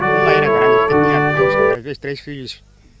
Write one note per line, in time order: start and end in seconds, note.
0.00 0.23 F#3
0.00 0.44 F#4
0.00 1.36 A4
0.00 0.44 D5
0.23 0.45 G3
0.44 0.90 A3
0.44 0.90 E4
0.44 0.88 C#5
0.88 1.35 D3
0.88 1.35 F#4
0.88 1.75 D5
1.35 1.57 G3
1.35 1.75 G4
1.35 1.75 B4
1.57 1.75 A3